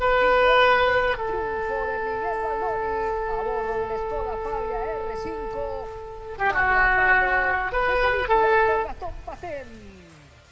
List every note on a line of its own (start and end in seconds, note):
0.00 1.17 B4
1.17 6.37 A4
6.38 6.53 G4
6.53 7.72 F#4
7.72 8.28 B4
8.28 8.88 A4